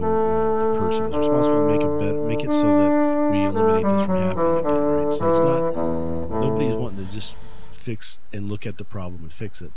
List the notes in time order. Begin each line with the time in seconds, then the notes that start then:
0.00 A3
1.10 D3
2.44 D4
3.53 A3
3.82 G3
4.07 F#3
4.34 E3
4.62 D3
5.18 E3
5.72 E2
6.29 A2